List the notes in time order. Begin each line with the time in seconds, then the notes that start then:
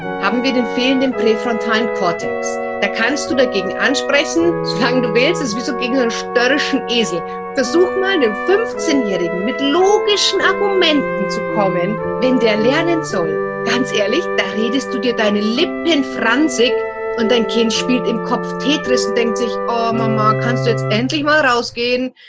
0.00 F#3 C#4 A#4 F#5
1.10 G#3 G#4 B4 E5
2.19 A#3 F#4 C#5
3.28 B3 D#5
3.83 B4
4.37 E3 G#4 C#5
5.46 F#3 F#4 A#4
7.62 B3 B4 D5
8.72 G#3 E4 E5
9.80 A3 A4 C5
10.36 G3 B4
10.89 G4 C5
10.95 F3
11.46 E3
11.97 A4 D5
12.03 F3
12.55 D3
13.09 G3 G4 B4
15.55 C4 C5 E5
16.12 B3
16.63 A3 A4
17.18 G3
17.74 F3 D5
18.81 G3 G4 B4
19.90 C3 C5 E5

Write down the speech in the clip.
haben wir den fehlenden präfrontalen Kortex. Da kannst du dagegen ansprechen, solange du willst. Es ist wie so gegen einen störrischen Esel. Versuch mal einem 15-Jährigen mit logischen Argumenten zu kommen, wenn der lernen soll. Ganz ehrlich, da redest du dir deine Lippen franzig und dein Kind spielt im Kopf Tetris und denkt sich, oh Mama, kannst du jetzt endlich mal rausgehen?